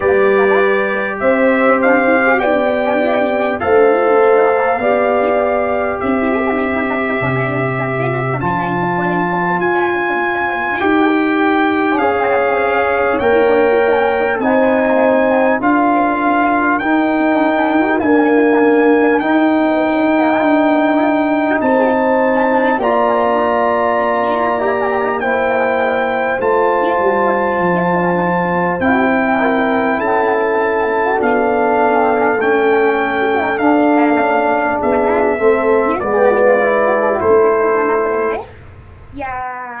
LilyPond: <<
  \new Staff \with { instrumentName = "trumpet" } { \time 4/4 \tempo 4 = 50 d''4 e''8 f''8 g''4 f''4~ | f''4 e''2 a''4 | gis''4 g''4 f''4 g''4 | gis''4 f''4 g''4 gis''4 |
g''2 a''4 ais''4~ | ais''4 g''4 a''2 | g''4 a''4 f''4 g''4 | f''4 e''4 d''4 c''4 | }
  \new Staff \with { instrumentName = "horn" } { \time 4/4 b'4 c''4 d''4 c''4 | d''4 c''2.~ | c''2 cis''2 | c''4 ais'2.~ |
ais'2 c''4 d''4~ | d''4 c''2.~ | c''8 ais'8 a'2.~ | a'4 gis'8 a'8 b'4 a'4 | }
  \new Staff \with { instrumentName = "trombone" } { \time 4/4 g'2. a'4 | g'2. f'4~ | f'4 g'4 gis'4 ais'4 | dis'4 f'4 dis'4 ais4 |
dis'2. f'4~ | f'8 g'8 e'4 f'2 | e'2 d'4 cis'4 | d'4. c'8 b8 e'4. | }
  \new Staff \with { instrumentName = "tuba" } { \time 4/4 g4 c'4 b4 a4 | b4 c'4 c4 f4 | f'4 dis'4 cis'4 ais4 | c'4 d'4 dis'4 d'4 |
dis'4 d'4 c'4 ais4~ | ais2 a8 g8 f4 | c'4 cis'4 b4 a4 | d'8 cis'8 b8 a8 gis4 a4 | }
>>